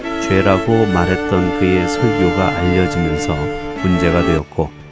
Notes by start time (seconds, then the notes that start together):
0.00 C#4 E4 A4 E5
0.67 D4 F#5
1.32 F5
1.97 D3
3.75 A3 C#4 E5
4.07 G4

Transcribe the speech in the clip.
죄라고 말했던 그의 설교가 알려지면서 문제가 되었고